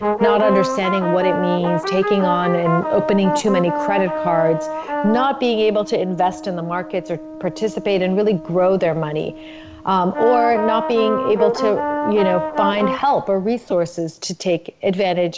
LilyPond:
\new Staff \with { instrumentName = "trombone" } { \time 4/4 \tempo 4 = 148 gis8 ais8 c'4 f'8 dis'8 d'4 | dis'8 g'8 gis'8 d'8 g'8 f'8 dis'4 | d'8 c'8 d'4 dis'2 | d'4 dis'2.~ |
dis'1~ | dis'1~ | dis'4 d'4 dis'4 c'4 | ais8 c'8 d'4 dis'4 d'8 c'8 | }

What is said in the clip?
not understanding what it means, taking on and opening too many credit cards, not being able to invest in the markets or participate and really grow their money. Um, or not being able to, you know, find help or resources to take advantage